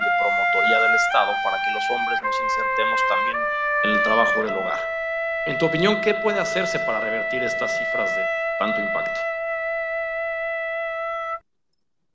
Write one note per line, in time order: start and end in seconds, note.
0.00 1.10 F5
1.10 2.21 G5
2.23 3.32 C5
3.32 4.43 D5
4.46 11.41 E5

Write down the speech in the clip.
de promotoría del Estado para que los hombres nos insertemos también en el trabajo del hogar. En tu opinión, ¿qué puede hacerse para revertir estas cifras de tanto impacto.